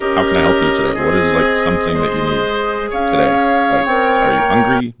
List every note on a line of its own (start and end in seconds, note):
0.00 0.96 C#4
0.00 0.95 G4
0.00 0.94 A#4
0.00 2.89 D#5
0.94 1.93 C4
0.94 1.91 G#4
0.94 3.89 G#4
1.93 2.90 G#3
1.93 2.90 C5
2.90 3.85 C#4
2.90 4.80 C#5
2.90 3.84 F5
3.84 4.33 C4
3.84 4.80 A#4
3.84 4.80 G5
4.36 4.80 A#3